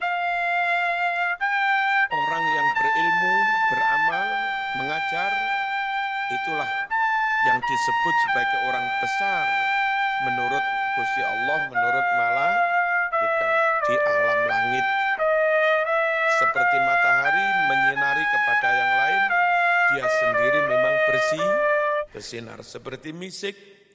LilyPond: \new Staff \with { instrumentName = "trumpet" } { \time 4/4 \tempo 4 = 87 f''2 g''4 ais''4 | a''2 g''2~ | g''2 a''4 ais''4 | g''1~ |
g''4 f''2 e''4 | d''4 g''4 dis''4 e''4 | f''4 g''4 gis''4 g''4 | f''4 dis''8 d''8 dis''4 d''4 | }